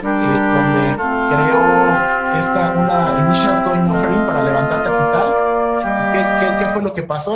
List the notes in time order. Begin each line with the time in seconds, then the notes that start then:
0.00 G3 D4 G4 A#4
0.97 A3 C4 F4 A4
1.48 A#3
1.92 C4 G4
2.91 E4
3.87 A3 F4 D#5
4.85 A#3 D5
5.81 G3 G4 D#5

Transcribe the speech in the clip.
eh, donde creó esta, una initial coin offering para levantar capital. ¿Y qué, qué, fue lo que pasó?